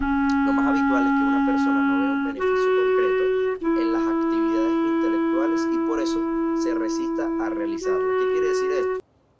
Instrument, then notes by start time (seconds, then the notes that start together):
clarinet
0.00 C#4
2.36 F#4
3.61 E4
7.80 F#4